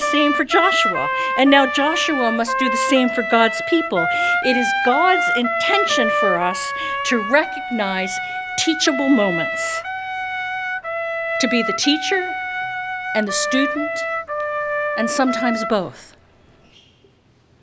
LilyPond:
\new Staff \with { instrumentName = "trumpet" } { \time 4/4 \tempo 4 = 122 d''4 e''4 c''4 d''4~ | d''4 c''4 e''2 | f''4 g''4 f''4 e''4 | d''4 cis''2 fis''4~ |
fis''2 e''2 | fis''2 e''2 | fis''2. d''4 | e''4 d''2 e''4 | }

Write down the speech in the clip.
same for Joshua, and now Joshua must do the same for God's people. It is God's intention for us to recognize teachable moments, to be the teacher and the student, and sometimes both.